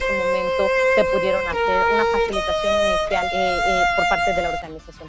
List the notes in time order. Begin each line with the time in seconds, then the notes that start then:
0.00 C5
1.52 A#4
2.33 D#5
3.10 F5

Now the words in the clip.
su momento se pudieron hacer, una facilitación inicial eh, por parte de la organización,